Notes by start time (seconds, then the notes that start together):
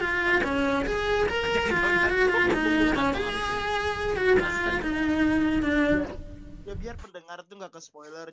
0.00 F4
0.43 C#4
0.85 G#4
1.28 A#4
1.69 F4
2.09 F#4
2.29 F4
2.53 D#4
2.95 C#4
3.13 G#4
4.16 F#4
4.39 F4
4.81 D#4
5.62 D4